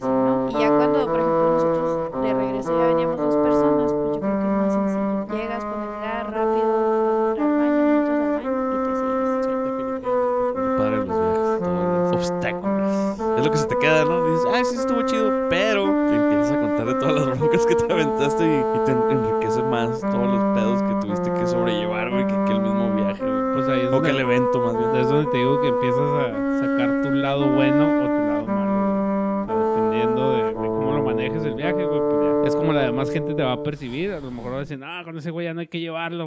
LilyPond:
\new Staff \with { instrumentName = "bassoon" } { \time 4/4 \tempo 4 = 57 c8 d8 e4 c8 e8 d4 | g4 gis4 a4 d'4 | c'4. b8 c'8 a8 f4 | g8 a8 b4 c'4 d'4 |
c'8 ais8 a2 g4 | f4 g4 c'4 b8 a8 | b4 cis'4 d'4 g4 | a4 a,4 d2 | }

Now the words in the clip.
si no. Y ya cuando por ejemplo nosotros de regreso ya veníamos dos personas, pues yo creo que es más sencillo. Llegas, pones gas rápido, vas a entrar al baño, no entras al baño y te sigues. Sí, definitivamente. Es lo padre de los viajes, todos los obstáculos. Es lo que se te queda, ¿no? Dices, ah, sí, estuvo chido, pero te empiezas a contar de todas las broncas que te aventaste y, y te en- enriquece más todos los pedos que tuviste que sobrellevar, güey, que, que el mismo viaje, güey. Pues ahí es O que el evento, más bien. es donde te digo que empiezas a sacar tu lado bueno o tu lado malo, güey. Sea, dependiendo de, de cómo lo manejes el viaje, güey, pues ya. Es como la demás gente te va a percibir. A lo mejor va a decir, ah, con ese güey ya no hay que llevarlo